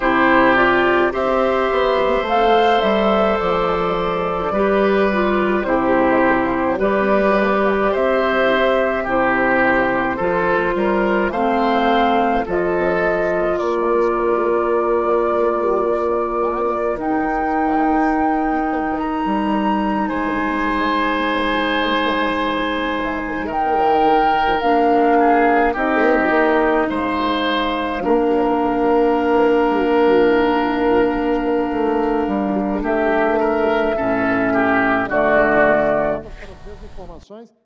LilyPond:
<<
  \new Staff \with { instrumentName = "flute" } { \time 4/4 \tempo 4 = 53 c''8 d''8 e''4 f''8 e''8 d''4~ | d''4 c''4 d''4 e''4 | c''2 f''4 dis''4 | d''2. g''4~ |
g''8. ais''4 gis''2~ gis''16~ | gis''8. g''4 f''4 dis''4 f''16~ | f''1~ | f''4 e''2 d''4 | }
  \new Staff \with { instrumentName = "oboe" } { \time 4/4 g'4 c''2. | b'4 g'4 b'4 c''4 | g'4 a'8 ais'8 c''4 a'4 | ais'1~ |
ais'4.~ ais'16 c''2~ c''16~ | c''8. ais'4. gis'8 g'4 c''16~ | c''8. ais'2.~ ais'16~ | ais'4 g'8 ais'8 a'8 g'8 fis'4 | }
  \new Staff \with { instrumentName = "clarinet" } { \time 4/4 e'8 f'8 g'4 a'2 | g'8 f'8 e'4 g'2 | e'4 f'4 c'4 f'4~ | f'2. dis'4~ |
dis'1~ | dis'4.~ dis'16 d'4 dis'4~ dis'16~ | dis'8. d'2.~ d'16~ | d'2 cis'4 a4 | }
  \new Staff \with { instrumentName = "bassoon" } { \time 4/4 c4 c'8 b8 a8 g8 f4 | g4 c4 g4 c'4 | c4 f8 g8 a4 f4 | ais2. dis'4~ |
dis'4 g8. gis2~ gis16~ | gis8. dis4 ais4 c'8 ais8 gis16~ | gis8. ais2.~ ais16 | a8 g8 a4 a,4 d4 | }
>>